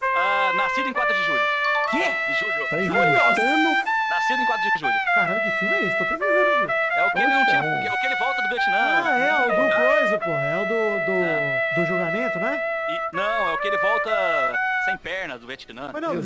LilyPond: \new Staff \with { instrumentName = "trumpet" } { \time 4/4 \tempo 4 = 128 c''2 d''2 | e''2~ e''16 f''4 g''8.~ | g''16 a''2 g''8 f''8 e''8.~ | e''4~ e''16 d''4 e''8 f''8 g''8.~ |
g''16 fis''2 g''4 fis''8.~ | fis''16 dis''4. e''2~ e''16~ | e''1 | cis''4 d''4 e''4 fis''4 | }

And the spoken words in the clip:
Ah, nascido em 4 de julho. Quê? Julho. Tá inventando. Nascido em 4 de julho. Caralho, que filme é esse? Tô pesquisando aqui. É o que ele não tinha. é É o que ele volta do Vietnã. Ah, é o do Ah, coisa, porra. É o do, do, do julgamento, não é? e- não, é o que ele volta sem perna do Vietnã. Mas não, o Exato.